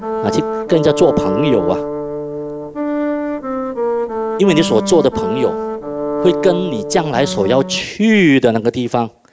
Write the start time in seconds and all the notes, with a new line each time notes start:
0.00 A3
0.65 D3
2.74 D4
3.41 C4
3.74 A#3
4.07 A3
4.40 G3
5.10 A3
5.80 D3
7.13 F#3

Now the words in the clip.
拿去跟人家做朋友啊？因为你所做的朋友，会跟你将来所要去的那个地方